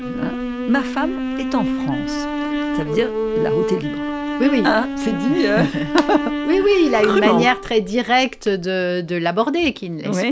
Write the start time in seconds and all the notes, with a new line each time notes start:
0.00 B3
0.95 C4
1.90 D4
2.86 A3
3.82 D4
4.74 C#4
5.71 D4
6.69 G4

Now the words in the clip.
hein, ma femme est en France. Ça veut dire la route est libre. Oui, oui. Hein, c'est dit. euh, Oui, oui, il a une manière très directe de, de l'aborder, qui ne laisse Oui.